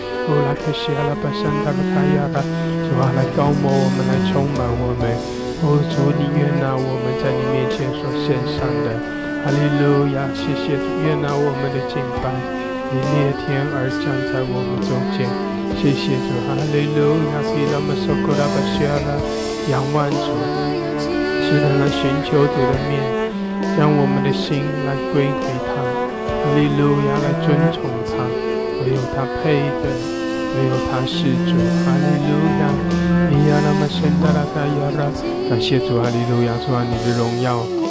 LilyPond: \new Staff \with { instrumentName = "cello" } { \time 4/4 \tempo 4 = 54 b8 ais8 gis8 fis8 e4 fis4 | b,4 e4 a4 d4 | d'4 cis'4 b4 c'4 | d'4 g2 a4 |
g4 a4 d4 d'8 cis'8 | b8 a8 g4 c'4 b8 a8 | gis8 e8 a4 b4 c'4 | f4 g8 f8 g8 f,8 c4 | }